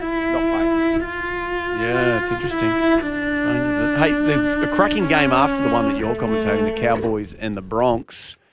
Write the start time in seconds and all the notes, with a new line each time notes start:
0.00 E4
1.00 F4
2.50 E4
3.00 D4
4.99 C#4
6.02 A3